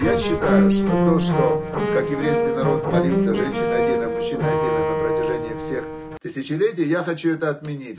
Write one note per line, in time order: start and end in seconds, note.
0.02 0.20 A#3
0.20 0.43 G#3
0.45 0.87 G3
0.87 1.31 F3
1.31 1.75 D#3
1.78 2.21 G#3
2.21 2.62 A#3
2.62 2.85 D#3
2.90 3.09 F3
3.09 3.31 G3
3.35 3.52 G#3
3.52 4.40 A#3
4.41 6.17 D#3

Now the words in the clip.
Я считаю, что то, что как еврейский народ молился, женщина отдельно, мужчина отдельно на протяжении всех тысячелетий, я хочу это отменить.